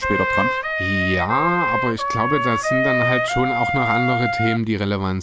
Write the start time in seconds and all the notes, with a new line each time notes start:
0.01 C5
0.62 D#5
1.29 C5
1.97 C#5
2.62 D#5
3.27 F5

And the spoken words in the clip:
später dran? Ja, aber ich glaube, da sind dann halt schon auch noch andere Themen, die relevant